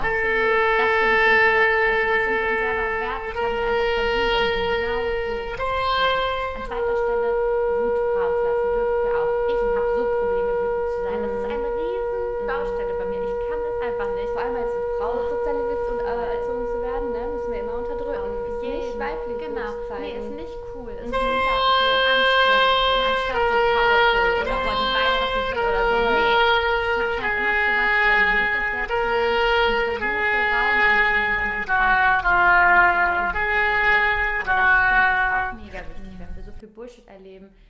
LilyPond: \new Staff \with { instrumentName = "oboe" } { \time 4/4 \tempo 4 = 54 a'2. ais'4~ | ais'4 c''4 ais'2~ | ais'1~ | ais'1~ |
ais'2. c''4~ | c''4 ais'4 c''4 ais'4~ | ais'8 gis'4. ais'4 gis'4~ | gis'8 fis'8 f'4 gis'4 fis'4 | }